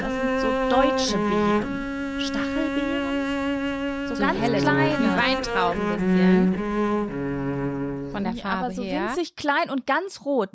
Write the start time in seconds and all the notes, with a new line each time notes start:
0.00 C4
1.07 G#3
1.62 C#4
4.37 C#3
4.91 C#4
5.19 C4
5.43 A#3
5.74 G#3
5.98 F#3
6.56 G#3
7.08 C#3